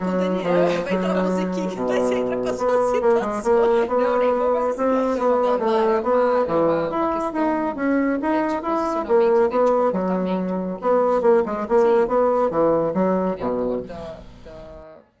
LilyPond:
\new Staff \with { instrumentName = "bassoon" } { \time 4/4 \tempo 4 = 139 fis4 f4 fis2 | b,2 b4 ais8 gis8 | ais4 b2 c'4 | b4 a4 b4 e4 |
e'4 dis'4 cis'4 dis'4 | e'4 ais4 b4 fis4~ | fis4 b4 ais8 gis8 ais4 | b4 e4 fis4 b,4 | }